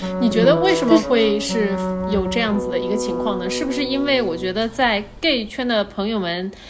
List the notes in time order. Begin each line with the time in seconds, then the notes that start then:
0.00 F#3
0.49 E3
0.99 C#3
1.48 F#3
2.49 B2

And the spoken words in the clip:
你觉得为什么会是有这样子的一个情况呢？是不是因为我觉得在 gay 圈的朋友们，